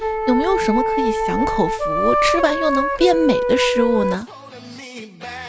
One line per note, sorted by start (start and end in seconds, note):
0.00 1.79 A4
1.79 2.38 D5
2.38 2.98 C#5
2.99 4.14 B4